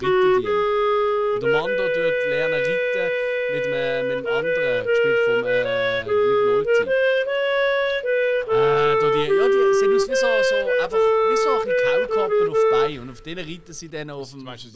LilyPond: \new Staff \with { instrumentName = "clarinet" } { \time 4/4 \tempo 4 = 149 fis'4 gis'2~ gis'8 ais'8 | b'1~ | b'2~ b'8 ais'8 b'4 | ais'4. b'8 cis''4 gis'4~ |
gis'8 ais'8 c''4 cis''2 | b'4 a'2 g'4~ | g'4 c''4. b'8 a'4~ | a'4 b'4 a'8 gis'8 a'4 | }